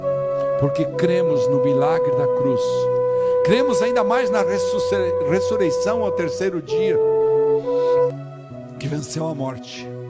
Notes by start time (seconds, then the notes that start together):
0.00 C#5
0.92 B4
6.68 A4
7.63 B4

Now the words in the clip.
porque cremos no milagre da cruz, cremos ainda mais na ressurreição ao terceiro dia, que venceu a morte